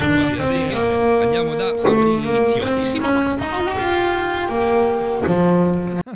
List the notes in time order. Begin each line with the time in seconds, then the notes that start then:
0.00 D4
0.38 C4
0.72 A#3
1.87 A3
2.24 A#3
2.62 C4
3.00 C#4
3.39 D#4
3.77 F4
4.48 A#3
5.26 F3